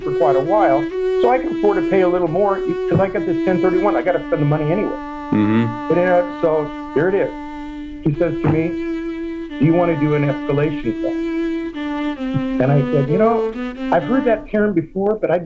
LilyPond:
\new Staff \with { instrumentName = "viola" } { \time 4/4 \tempo 4 = 133 fis'4 e'4 fis'4 e'4~ | e'4 fis'2 e'4~ | e'4 d'2.~ | d'1~ |
d'2 e'2~ | e'4 d'2. | e'2 d'4 c'4 | b4 a4 b8 c'8 d'4 | }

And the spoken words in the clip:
for quite a while. So I can afford to pay a little more because I got this 1031. I got to spend the money anyway. Mm-hmm. But so here it is. He says to me, "Do you want to do an escalation clause?" And I said, "You know, I've heard that term before, but I